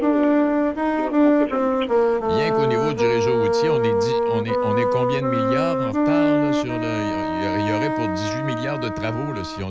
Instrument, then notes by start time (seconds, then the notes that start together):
bassoon
0.00 D4
0.75 D#4
1.11 D4
1.49 C4
1.88 A#3
2.20 A3
2.96 A#3
4.46 B3
5.21 C4
5.92 D4
6.66 D#4